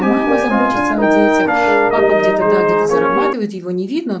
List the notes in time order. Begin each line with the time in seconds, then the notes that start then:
0.00 C4 G4 D#5 G#5
0.26 A#3 D5
0.48 C4 F4 D#5
0.74 D4 F5
0.97 D#4 A#4 G5
1.46 A#3 D4 F5
1.65 G#3
1.90 G3 D#4 D#5
2.40 G#3 G#4 C5
2.89 A#3 C#4 C#5
3.12 G4